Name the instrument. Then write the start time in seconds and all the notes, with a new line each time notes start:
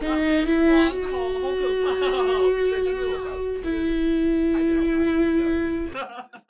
viola
0.01 D#4
0.46 E4
0.90 F#4
3.63 E4